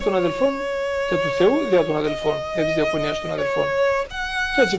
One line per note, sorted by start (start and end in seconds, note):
0.00 2.04 C#5
2.04 3.37 D#5
3.37 4.05 C#5
4.10 4.77 F#5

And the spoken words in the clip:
των αδελφών και του Θεού δια των αδελφών, δια της διακονίας των αδελφών. Και έτσι